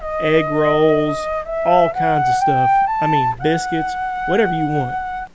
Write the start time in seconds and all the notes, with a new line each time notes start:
0.00 D#5
1.44 E5
1.93 F#5
2.40 G5
2.86 A5
3.39 F#5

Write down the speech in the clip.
egg rolls, all kinds of stuff. I mean, biscuits, whatever you want.